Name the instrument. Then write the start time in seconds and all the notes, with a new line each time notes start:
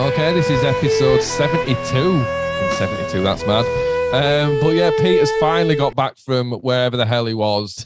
violin
0.00 B4
0.83 A4
1.28 B4
1.66 C#5
3.38 B4
4.22 A4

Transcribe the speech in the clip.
Okay, this is episode 72. In 72, that's mad. Um, but yeah, Pete has finally got back from wherever the hell he was.